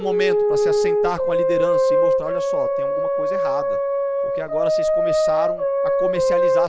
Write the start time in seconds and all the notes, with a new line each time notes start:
0.00 G#4
1.16 C5
2.23 C#5
4.48 D#5
5.58 C#5
6.14 C5